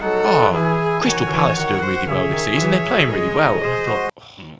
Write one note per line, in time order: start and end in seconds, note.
0.00 0.50 F#3
0.00 0.51 D#4
0.00 0.51 A4
0.00 0.51 F#5
0.50 1.01 E3
0.50 1.03 E4
0.50 1.02 G#4
0.50 1.56 G#5
1.02 1.28 D#3
1.02 2.07 F#4
1.02 1.79 C#5
1.31 1.55 E3
1.55 2.06 D#3
1.55 2.08 F#5
1.81 2.06 C5
2.06 2.30 C#3
2.06 3.35 G#4
2.06 3.60 C#5
2.06 3.10 E5
2.30 2.56 D#3
2.59 2.83 E3
2.83 3.09 F#3
3.10 4.10 G#3
3.10 4.10 D#5
3.35 3.60 D#4
3.61 3.86 G#4
3.61 4.10 C5
3.86 4.10 F#4